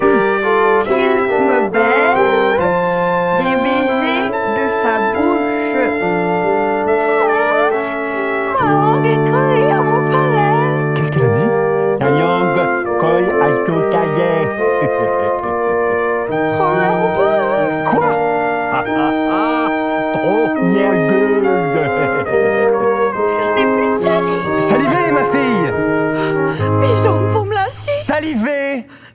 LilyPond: <<
  \new Staff \with { instrumentName = "trumpet" } { \time 4/4 \tempo 4 = 70 d''4 e''4 f''8 g''8 a''4 | g''4 a''4 f''2 | e''8 d''8 e''4 d''2~ | d''2 f''4 d''4 |
dis''2 d''4 g''4~ | g''4 f''4 g''2 | dis''4 f''4 dis''8 cis''8 c''4 | cis''4 c''8 ais'4. gis'4 | }
  \new Staff \with { instrumentName = "horn" } { \time 4/4 ais'8 a'8 g'4 a'8 ais'8 c''4~ | c''8. ais'16 a'2.~ | a'4. g'8 fis'2~ | fis'4 g'4 f'2 |
ais'4 c''4 ais'2~ | ais'1 | gis'2 ais'4 gis'4~ | gis'8 g'8 gis'4. g'8 dis'4 | }
  \new Staff \with { instrumentName = "trombone" } { \time 4/4 g'8 f'8 e'8 d'8 c'4 f'4~ | f'8 e'2~ e'8 d'4~ | d'4 cis'4 a2~ | a4 ais4 c'4 ais8 c'8 |
g'4 f'2 dis'4~ | dis'4 d'4 dis'2~ | dis'4 cis'8 c'8 ais4 dis'4 | cis'8 dis'8 f'4 dis'8. cis'16 c'4 | }
  \new Staff \with { instrumentName = "tuba" } { \time 4/4 g4 c'8 ais8 a8 g8 f4 | c'4 cis'4 d'4 f8 g8 | a2 d2~ | d4 g4 a4 ais8 a8 |
g4 a4 ais4 dis8 f8 | g8 dis8 ais4 dis'2 | c'4 cis'4 g4 gis8 c'8 | f8 dis8 cis4 dis4 gis,4 | }
>>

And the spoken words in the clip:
qu'il me baise des baisers de sa bouche. Hum, ma langue est collée à mon palais. Qu'est-ce qu'elle a dit? La langue colle à ton nerveuse. Quoi? trop nerveuse. Je n'ai plus de salive. Salivez, ma fille Mes jambes vont me lâcher. Salivez